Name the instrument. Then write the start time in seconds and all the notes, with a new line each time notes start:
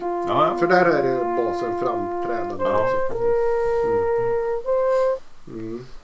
horn
0.00 F4
2.58 C5
3.11 A#4
4.65 C5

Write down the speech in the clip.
Ja, ja. För där är det basen framträdande Ja, liksom. precis. Mm. Mm.